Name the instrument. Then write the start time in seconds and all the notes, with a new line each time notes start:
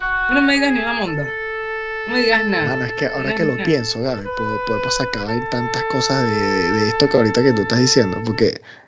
oboe
0.00 F#4
0.54 G#4
1.05 A4
4.24 B4
5.26 A4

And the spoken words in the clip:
Tú no me digas ni una monda, no me digas nada. Es que ahora no que lo nada. pienso, Gaby, puedo- podemos sacar ahí tantas cosas de, de- de esto que ahorita que tú estás diciendo, porque